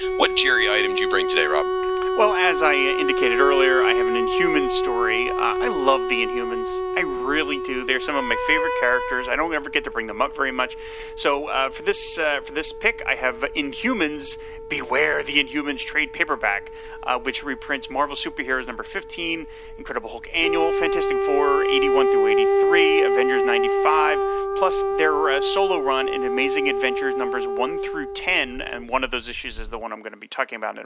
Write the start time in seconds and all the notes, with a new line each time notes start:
0.00 F#4
8.10 B4
9.29 A4
20.42 G4